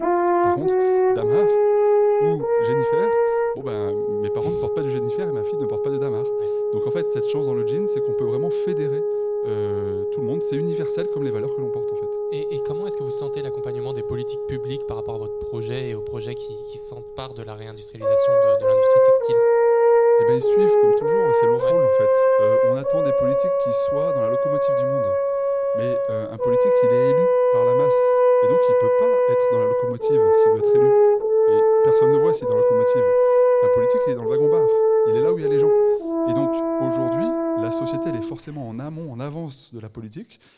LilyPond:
\new Staff \with { instrumentName = "horn" } { \time 4/4 \tempo 4 = 50 f'8 fis'8 gis'4 ais'4 gis'4~ | gis'1~ | gis'1~ | gis'2. cis''8 c''8 |
ais'4 gis'8 ais'8 c''4 cis''4~ | cis''2 b'2~ | b'4 a'8 gis'8 a'4 b'4~ | b'8 a'4 gis'8 e'2 | }